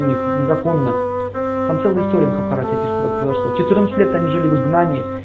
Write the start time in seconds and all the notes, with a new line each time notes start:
0.00 C4
0.65 B3
1.33 C4
1.94 G3
2.62 A3
3.27 B3
3.90 C4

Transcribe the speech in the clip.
них незаконно, там целая история в Махабхарате описана, как произошло. 14 лет они жили в изгнании,